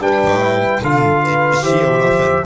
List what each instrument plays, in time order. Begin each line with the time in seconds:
0.00 tuba G3, trombone D4, horn B4, trumpet G5
0.40 trombone E4
0.81 tuba D3, trombone F4, horn A4, trumpet F5
1.23 horn B4
1.62 tuba E3, trombone G4, horn C5, trumpet E5
2.02 tuba F3